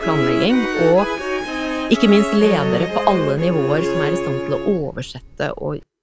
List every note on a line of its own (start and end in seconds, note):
0.00 0.48 C#4
0.00 0.49 E4
0.00 0.47 G#4
0.00 0.48 E5
0.47 0.94 D#4
0.47 0.95 F#4
0.47 0.73 B4
0.47 0.96 F#5
0.73 0.96 A4
0.94 1.18 E4
0.94 1.19 G#4
0.94 1.18 B4
0.94 1.92 G#5
1.18 1.44 D#4
1.18 1.43 F#4
1.18 1.42 C#5
1.44 1.92 C4
1.44 1.91 D#4
1.44 1.93 D#5
1.91 2.40 C#4
1.91 2.39 G#4
1.91 2.89 C#5
1.91 2.40 E5
2.40 2.89 F#3
2.40 2.87 A4
2.40 3.36 D#5
2.87 3.37 G#3
2.87 3.11 G#4
2.87 3.36 C5
3.12 3.36 F#4
3.36 4.83 C#3
3.36 4.82 F4
3.36 4.80 G#4
3.36 4.82 C#5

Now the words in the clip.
planlegging, og ikke minst ledere på alle nivåer som er i stand til å oversette og